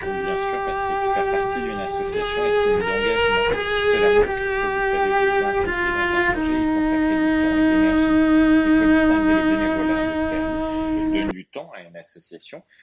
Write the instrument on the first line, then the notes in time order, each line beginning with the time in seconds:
cello
0.01 G4
2.13 G#4
2.80 A#4
3.53 G#4
4.24 G4
5.65 F4
6.34 D#4